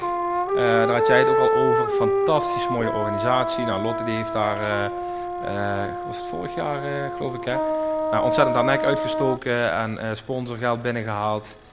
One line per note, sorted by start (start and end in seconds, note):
0.00 0.47 F4
0.47 0.94 G4
0.95 1.88 A4
1.88 2.33 G4
2.33 2.80 F4
2.82 4.69 E4
4.69 7.50 F4
7.50 9.37 D#4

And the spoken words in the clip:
Uh, daar had jij het ook al over. Fantastisch mooie organisatie. Nou, Lotte die heeft daar, uh, was het vorig jaar geloof ik, hè? Nou, ontzettend haar nek uitgestoken en sponsorgeld binnengehaald.